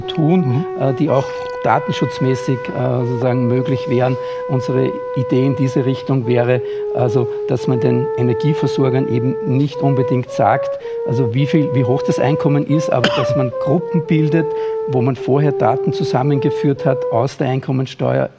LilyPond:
\new Staff \with { instrumentName = "horn" } { \time 4/4 \tempo 4 = 111 fis'2 b'2~ | b'4. ais'8 b'2~ | b'2.~ b'8 a'8 | gis'2 a'2~ |
a'2 b'4 cis''4 | ais'4 b'2~ b'8 c''8 | d''4 c''8 ais'8 a'2 | g'2 a'4 b'4 | }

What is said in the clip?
tun, mhm. äh, die auch datenschutzmäßig äh, sozusagen möglich wären. Unsere Idee in diese Richtung wäre also, dass man den Energieversorgern eben nicht unbedingt sagt, also wie viel, wie hoch das Einkommen ist, aber dass man Gruppen bildet, wo man vorher Daten zusammengeführt hat aus der Einkommensteuer